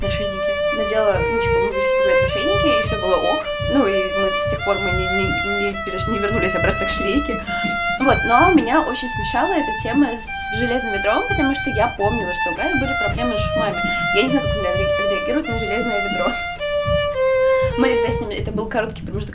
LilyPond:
\new Staff \with { instrumentName = "violin" } { \time 4/4 \tempo 4 = 105 d''2 ais'4 c''4 | d''4 dis''4 d''2 | f''2 e''2~ | e''4 f''4 g''4 a''4~ |
a''2 g''2~ | g''4 a''4 g''8 f''8 dis''4 | f''4 d''2 f''4~ | f''4 d''4 c''4 ais'4 | }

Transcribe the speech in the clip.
на ошейнике. Надела, ну, типа, мы вышли погулять в ошейнике, и все было ок. Ну, и мы с тех пор мы не, не, не, переш... не вернулись обратно к шлейке. Вот, но меня очень смущала эта тема с железным ведром, потому что я помнила, что у Гая были проблемы с шумами. Я не знаю, как он реагирует на железное ведро. Мы тогда с ним, это был короткий промежуток,